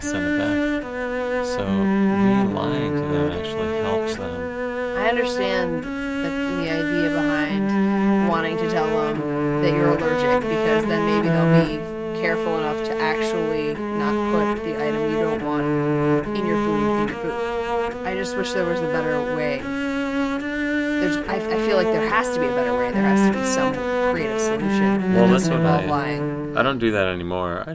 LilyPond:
\new Staff \with { instrumentName = "cello" } { \time 4/4 \tempo 4 = 72 d'4 b4 g4 d4 | a4 b2 cis'4 | d'4 g4 a4 d4 | b8 a8 gis8 e8 a2~ |
a8 gis4 a4 d4 gis8~ | gis8 ais4 b2 cis'8~ | cis'8 d'4 a4 b4 g8 | c'8 b8 a8 g8 fis8 e8 d4 | }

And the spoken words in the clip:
send it back. So me lying to them actually helps them. I understand the the idea behind wanting to tell them that you're allergic because then maybe they'll be careful enough to actually not put the item you don't want in your food in your food. I just wish there was a better way. There's I, I feel like there has to be a better way. There has to be some creative solution that Well, doesn't involve I- lying. I don't do that anymore. I